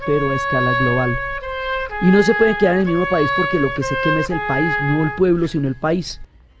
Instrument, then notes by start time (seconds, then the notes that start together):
oboe
0.00 C#5
1.41 C5
1.89 G#4
2.85 C#5
3.80 C5
4.29 G#4